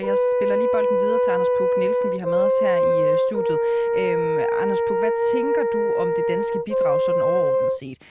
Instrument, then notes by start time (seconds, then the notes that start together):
horn
0.00 B4
2.23 C5
3.34 A#4
6.69 C5